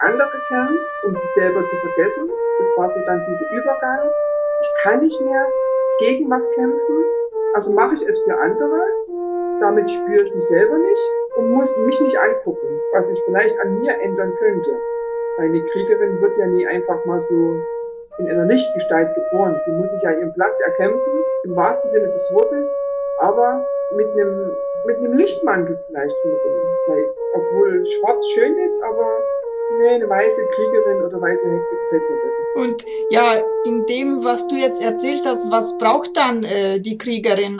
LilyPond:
\new Staff \with { instrumentName = "horn" } { \time 4/4 \tempo 4 = 53 d''4 c''4 ais'8 dis''4 d''8~ | d''8 c''4 ais'4 a'16 g'16 a'4 | f'4 ais'4 c''4 ais'4~ | ais'1 |
dis''2 c''4 cis''4~ | cis''2. c''4 | ais'8 gis'4 cis''8 ais'8 c''4 ais'8~ | ais'4 a'4 f'2 | }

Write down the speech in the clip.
andere kämpft, um sich selber zu vergessen. Das war so dann dieser Übergang. Ich kann nicht mehr gegen was kämpfen, also mache ich es für andere. Damit spüre ich mich selber nicht und muss mich nicht angucken, was ich vielleicht an mir ändern könnte. Eine Kriegerin wird ja nie einfach mal so in einer Lichtgestalt geboren. Die muss sich ja ihren Platz erkämpfen, im wahrsten Sinne des Wortes, aber mit einem, mit einem Lichtmantel vielleicht drumherum. Weil, obwohl schwarz schön ist, aber nee, eine weiße Kriegerin oder weiße Hexe gefällt mir besser. Und ja, in dem, was du jetzt erzählt hast, was braucht dann äh, die Kriegerin